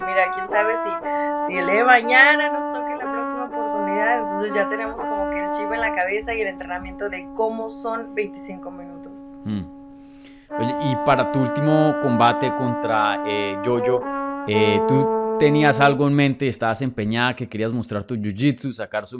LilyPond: \new Staff \with { instrumentName = "trombone" } { \time 4/4 \tempo 4 = 120 fis'4 e'4 d'4 cis'4 | d'2 cis'4 d'4~ | d'4 cis'4 d'2 | cis'1~ |
cis'1~ | cis'4 d'2.~ | d'2.~ d'8 b8 | cis'4 a2. | }